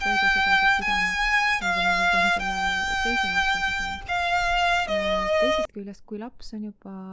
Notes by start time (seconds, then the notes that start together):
0.00 G5
0.81 G#5
1.61 F5
2.39 G5
4.08 F5
4.87 D#5